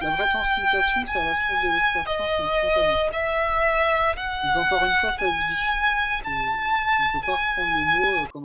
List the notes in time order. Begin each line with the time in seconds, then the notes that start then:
0.00 G5
1.07 G#5
2.05 D#5
3.12 E5
4.16 F#5
5.17 G#5
6.24 A5
7.22 G#5